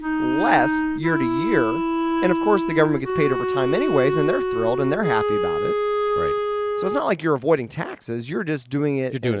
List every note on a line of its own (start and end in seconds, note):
0.00 1.00 D#4
1.00 3.00 E4
3.02 4.99 F#4
4.99 6.99 G#4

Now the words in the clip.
less year to year and of course the government gets paid over time anyways and they're thrilled and they're happy about it Right. so it's not like you're avoiding taxes you're just doing it You're doing in a